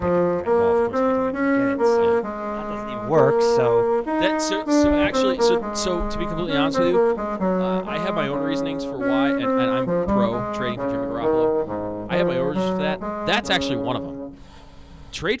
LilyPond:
\new Staff \with { instrumentName = "bassoon" } { \time 4/4 \tempo 4 = 134 f4 ais4 c'4 cis'4 | ais4 gis2 ais4~ | ais4 dis'4. d'4 c'8 | ais8 gis2 cis'8 c'8 ais8 |
gis8 fis4 gis4 cis4. | cis'4 c'4 f8 g8 gis4 | cis4 dis4 gis,4 f4 | fis4 gis4 cis2 | }